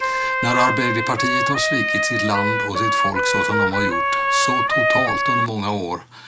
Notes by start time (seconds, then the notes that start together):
0.00 C5
1.16 C#5
1.53 D#5
2.33 B4
2.74 C#5
3.14 B4
3.51 A#4
3.73 B4
3.90 C#5
4.68 D#5
5.07 C#5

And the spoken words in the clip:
När Arbeiderpartiet har svikit sitt land och sitt folk så som de har gjort, så totalt under många år,